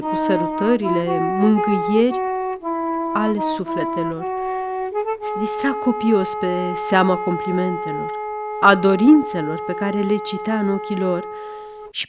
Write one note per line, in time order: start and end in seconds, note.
0.00 0.78 D#4
0.80 1.03 E4
1.03 1.52 F#4
1.52 2.03 G#4
2.06 2.57 F#4
2.59 3.34 E4
3.34 3.60 D#4
3.62 4.14 E4
4.15 4.91 F#4
4.91 5.04 G#4
5.04 5.17 A4
5.17 11.89 G#4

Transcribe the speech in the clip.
cu sărutările, mângâieri ale sufletelor. Se distra copios pe seama complimentelor, a dorințelor pe care le citea în ochii lor și